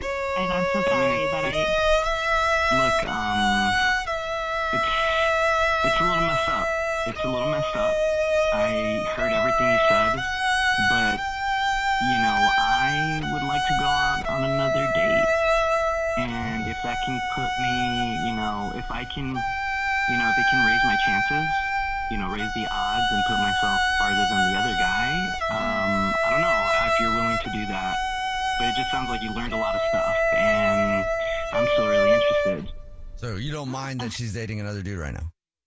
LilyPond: \new Staff \with { instrumentName = "violin" } { \time 4/4 \tempo 4 = 59 cis''4. dis''8 e''4 fis''4 | e''2. dis''4~ | dis''4 e''4 fis''4 g''4~ | g''4 fis''4 e''2 |
fis''2. g''4~ | g''2 fis''2~ | fis''4 e''2 fis''4~ | fis''4 e''2 d''4 | }